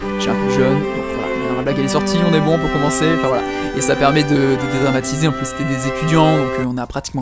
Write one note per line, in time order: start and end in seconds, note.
0.00 0.84 G3
0.00 0.82 D4
0.00 1.23 G4
0.00 0.81 B4
0.81 1.67 A3
0.81 1.66 C4
0.81 1.65 C5
1.24 1.66 F#4
1.66 2.50 G3
1.66 2.49 B3
1.66 5.83 G4
1.66 2.49 D5
2.49 3.33 C4
2.49 3.32 C4
2.49 3.33 E5
3.32 5.03 B3
3.32 3.73 D4
3.32 4.58 G5
3.73 4.14 C4
4.14 4.97 D4
4.59 5.00 F5
4.99 5.82 C4
4.99 6.64 C4
4.99 6.64 E5
5.82 6.64 G4
5.82 6.64 C5